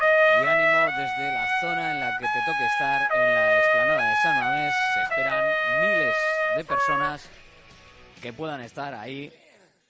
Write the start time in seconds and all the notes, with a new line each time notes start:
0.00 D#5
0.44 E5
0.87 F#5
2.21 G#5
3.10 D#5
3.98 G#5
4.42 F#5
5.10 E5
5.30 D#5
6.68 C#5